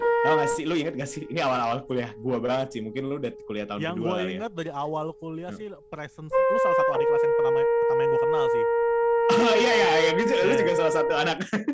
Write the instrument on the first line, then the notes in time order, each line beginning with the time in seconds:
horn
0.00 A#4
0.63 G#4
6.31 C5
6.94 A#4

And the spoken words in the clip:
tau gak sih, lu inget gak sih, ini awal-awal kuliah gua banget sih, mungkin lu udah kuliah tahun yang kedua gue kali ya. dari awal kuliah Hmm. sih presence lu salah satu adik kelas yang pertama pertama yang gue kenal sih iya iya, iya. Gua juga- lu Iya. juga salah satu anak